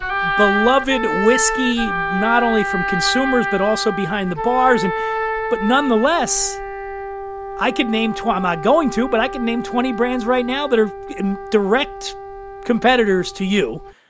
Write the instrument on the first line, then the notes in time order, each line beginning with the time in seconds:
oboe
0.00 G4
0.88 A4
1.76 G4
4.36 A4
6.08 G4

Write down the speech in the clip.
beloved whiskey, not only from consumers but also behind the bars. And but nonetheless, I could name. Tw- I'm not going to, but I could name 20 brands right now that are um, direct competitors to you